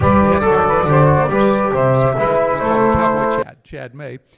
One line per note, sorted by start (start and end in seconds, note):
0.00 0.44 G3
0.00 0.41 G4
0.00 0.42 B4
0.00 1.73 D5
0.41 0.84 F#3
0.41 0.84 A4
0.41 0.63 A4
0.67 0.88 B4
0.84 1.27 D3
0.84 1.06 G4
0.84 1.30 C5
1.06 1.27 F#4
1.28 1.72 G3
1.28 2.15 G4
1.28 1.73 B4
1.73 2.16 C3
1.73 2.16 C5
1.73 2.59 E5
2.16 2.60 G#3
2.16 3.43 E4
2.16 2.60 B4
2.59 3.43 A3
2.59 3.43 A4
2.59 3.43 C5